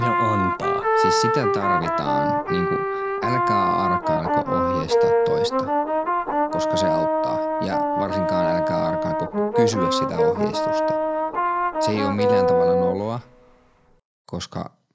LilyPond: \new Staff \with { instrumentName = "trombone" } { \time 4/4 \tempo 4 = 148 f'4. g'8 a'4. g'8 | f'8 e'8 d'4 g'2 | f'2 dis'8 d'8 c'4 | ais4. c'8 d'8 dis'8 f'8 d'8 |
dis'2. d'4 | dis'2. gis8 ais8 | c'4 ais8 gis8 dis'2 | f'4 dis'8 cis'8 b2 | }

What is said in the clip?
ja antaa. Siis sitä tarvitaan. Niin kuin, älkää arkailko ohjeistaa toista, koska se auttaa. Ja varsinkaan älkää arkailko kysyä sitä ohjeistusta. Se ei ole millään tavalla noloa, koska